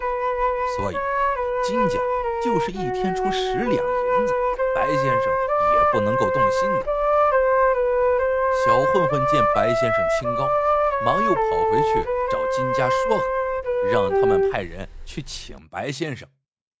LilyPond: \new Staff \with { instrumentName = "flute" } { \time 4/4 \tempo 4 = 132 b'2 cis''4 b'4~ | b'4 ais'4 fis'2 | b'2 c''2 | d''4 c''2 d''4 |
c''4 b'4 c''2 | d''4 e''4. d''4. | cis''4 a'4. b'8 c''4~ | c''2 b'4 g'4 | }